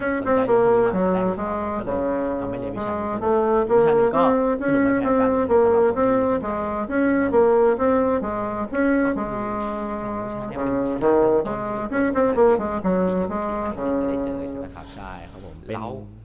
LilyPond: \new Staff \with { instrumentName = "bassoon" } { \time 4/4 \tempo 4 = 131 cis'8 c'8 ais4 fis4 gis4 | cis2 gis4 a4 | ais4 c'4 cis'4 c'4 | ais4 c'4 gis4 cis'4 |
ais4 c'4 gis4 cis'4 | gis2. cis4 | dis4 gis4 cis'8 c'8 ais8 gis8 | fis4 gis4 cis2 | }